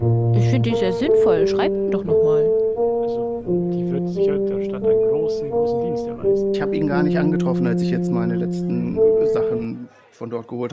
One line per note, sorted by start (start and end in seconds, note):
0.00 0.69 A#2
0.69 1.03 A#3
1.06 1.36 A3
1.36 2.05 G3
2.07 2.75 A3
2.75 3.44 A#3
3.47 4.15 F3
4.15 4.81 G3
4.81 5.50 A3
5.50 6.19 A#3
6.22 6.90 G3
6.90 8.94 F3
8.94 9.63 A3